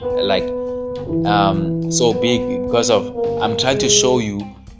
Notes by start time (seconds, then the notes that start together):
0.00 B3
1.07 E3
2.10 B3
3.15 A#3
3.71 G#3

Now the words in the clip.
like um, so big because of I'm trying to show you